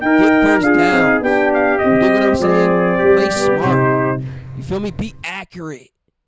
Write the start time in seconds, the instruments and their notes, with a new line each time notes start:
0.00 tuba D#4, horn D#4, trumpet A#4 G5
0.60 tuba D4, horn F4, trumpet G#4 F5
0.91 tuba C4, horn D#4
1.20 tuba B3, horn D4, trumpet G4 G5
1.53 trumpet F5
1.78 horn C4, tuba C4, trumpet D#5
2.38 tuba F3, trumpet G#4 D5
2.98 tuba G3, trumpet G4
3.34 horn B3
3.61 tuba C3, horn D#4, trumpet C5